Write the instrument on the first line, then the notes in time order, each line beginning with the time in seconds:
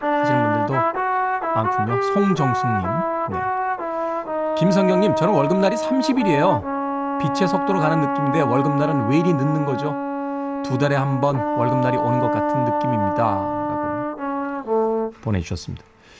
trombone
0.01 D4
0.71 E4
0.95 F#4
1.42 E4
1.64 F#4
1.89 G4
2.36 F#4
2.83 E4
3.31 F#4
3.79 E4
4.26 D#4
6.18 D4
6.61 C#4
11.35 D4
14.17 C#4
14.64 A3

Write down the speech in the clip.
하시는 분들도 많군요. 송정숙님, 네. 김성경님, 저는 월급날이 30일이에요. 빛의 속도로 가는 느낌인데 월급날은 왜 이리 늦는 거죠? 두 달에 한 번 월급날이 오는 것 같은 느낌입니다. 라고 보내주셨습니다.